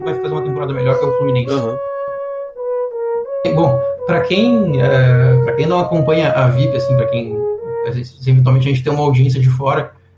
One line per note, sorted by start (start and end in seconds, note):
0.00 0.71 F#4
0.73 1.44 B4
1.44 2.52 C#5
2.55 2.91 B4
2.91 3.25 A#4
3.25 3.97 C#5
3.98 4.32 B4
4.32 4.66 C#5
4.66 5.02 B4
5.05 5.77 A#4
5.80 6.50 D#5
6.50 7.22 C#5
7.24 7.58 G#4
7.58 7.94 A#4